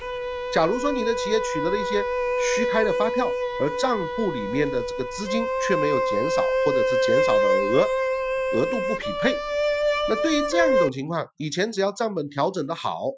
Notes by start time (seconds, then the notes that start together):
0.00 B4
5.25 C5
9.02 D5
10.51 C5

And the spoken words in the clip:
假如说你的企业取得了一些虚开的发票，而账户里面的这个资金却没有减少，或者是减少的额额度不匹配，那对于这样一种情况，以前只要账本调整的好，